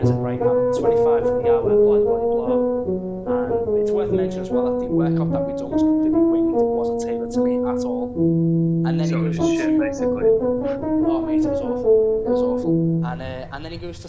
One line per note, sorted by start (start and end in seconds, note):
0.01 0.40 B2
0.40 0.80 B3
0.83 1.21 A#3
1.21 1.42 B3
1.42 1.62 A#3
1.64 2.05 G#3
2.05 2.45 A#3
2.45 2.85 B3
2.85 3.26 F#3
3.26 3.46 B3
3.49 3.65 A#3
3.65 4.06 G#3
4.09 4.50 F#3
4.50 4.89 B3
4.89 5.29 E3
5.29 5.70 C#4
5.71 6.12 D#4
6.12 6.53 E4
6.53 7.34 A#3
7.34 8.15 B3
8.15 9.37 E3
9.39 9.59 E4
9.59 9.78 D#4
9.78 9.98 C#4
9.98 10.19 B3
10.20 10.40 A3
10.40 10.60 B3
10.60 10.81 C#4
10.81 11.02 D#4
11.02 11.22 E4
11.22 11.42 D#4
11.43 11.63 C#4
11.63 11.83 B3
11.83 12.24 A3
12.25 12.63 B3
12.63 13.04 E3